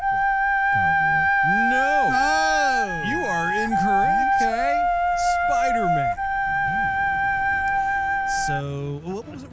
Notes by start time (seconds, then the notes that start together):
0.00 G5
2.85 G#5
3.70 G5
4.50 F5
6.16 G5